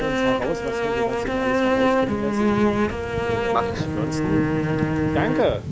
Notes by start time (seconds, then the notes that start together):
0.00 C4
0.42 A#3
1.27 C4
2.07 G#3
2.89 A#3
3.78 D#3